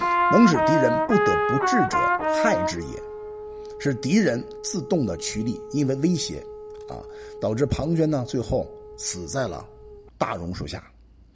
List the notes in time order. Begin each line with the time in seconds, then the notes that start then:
0.00 F4
0.54 D#4
1.09 G#4
1.61 F#4
1.92 F4
2.20 D#4
2.72 G#4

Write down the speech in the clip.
能使敌人不得不智者害之也。是敌人自动的趋利，因为威胁，啊，导致庞涓呢最后死在了大榕树下，